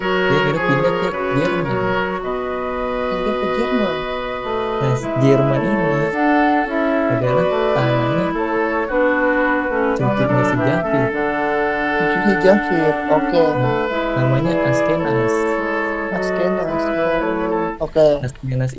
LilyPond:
<<
  \new Staff \with { instrumentName = "flute" } { \time 4/4 \tempo 4 = 108 cis''1 | dis''1~ | dis''4 e''4 cis''4 fis''4 | e''4 d''2 cis''4 |
b'2 d''4 e''4 | fis''1~ | fis''4 e''4 d''4 cis''4~ | cis''4 dis''4 e''4 cis''4 | }
  \new Staff \with { instrumentName = "oboe" } { \time 4/4 ais'4 gis'8 ais'8 b'4 ais'4 | b'1~ | b'2 a'2~ | a'4 b'2 a'4 |
fis'2 b'8 a'8 g'8 a'8~ | a'1 | b'2 gis'4 a'4~ | a'2 b'4. a'8 | }
  \new Staff \with { instrumentName = "clarinet" } { \time 4/4 fis'4 gis'4 fis'8 f'8 fis'4~ | fis'1~ | fis'4 e'2 d'4 | e'4 fis'4 e'2 |
d'4. cis'8 b16 cis'16 d'4 cis'8 | d'1~ | d'4 e'2.~ | e'4 fis'4 e'2 | }
  \new Staff \with { instrumentName = "bassoon" } { \time 4/4 fis4 f4 cis4 fis4 | b,1 | a4 gis4 a4 d'4 | cis'4 b8 a8 gis4 a4 |
b4. a8 g8 fis8 e8 a8 | d2. d'8 cis'8 | b8 a8 gis4 e4 a4 | gis4 fis4 gis8 e8 a4 | }
>>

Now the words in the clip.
dia akhirnya pindah ke Jerman Pindah ke Jerman. nah Jerman ini adalah tanahnya cucunya si Javid Cucunya Jafir. Oke. Nam- namanya Askenas Askenas. Oh, oke. Askenas